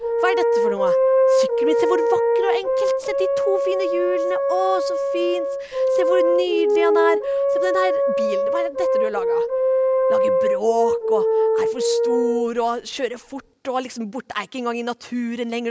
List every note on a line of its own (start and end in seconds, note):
0.00 0.76 A#4
0.77 1.48 C5
1.48 2.62 A#4
2.63 3.01 C5
3.03 5.69 C#5
5.71 6.46 C5
6.46 7.20 G#4
7.20 8.72 C#5
8.74 9.12 C5
9.13 9.48 A#4
9.48 10.62 C5
10.65 11.01 A#4
11.01 11.76 A4
11.76 12.52 A#4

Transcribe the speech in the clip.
Hva er dette for noe?' Sykkelen min, se hvor vakker og enkelt. Se de to fine hjulene. Å, så fint. Se hvor nydelig han er. Se på den her bilen. Hva er dette du har laga? Lager bråk og er for stor og kjører fort og liksom bort, er ikke engang i naturen lenger.